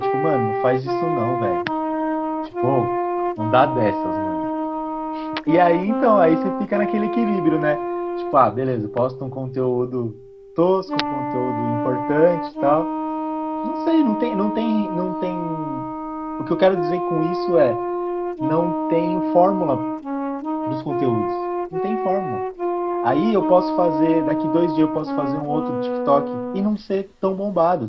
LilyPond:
\new Staff \with { instrumentName = "saxophone" } { \time 4/4 \tempo 4 = 72 g'4 f'4 dis'4 f'4 | dis'2~ dis'8 d'8 c'4 | f'2 g'2~ | g'4 d'2 dis'4~ |
dis'1 | f'2 dis'2 | cis'8 dis'8 f'4 fis'4 f'4 | dis'2 cis'8 b4. | }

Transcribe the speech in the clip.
tipo, mano, não faz isso não, velho. Tipo, não dá dessas, mano. E aí, então, aí você fica naquele equilíbrio, né? Tipo, ah, beleza, posto um conteúdo tosco, um conteúdo importante e tal. Não sei, não tem, não tem, não tem. O que eu quero dizer com isso é, não tem fórmula para os conteúdos. Não tem fórmula. Aí eu posso fazer, daqui dois dias eu posso fazer um outro TikTok e não ser tão bombado,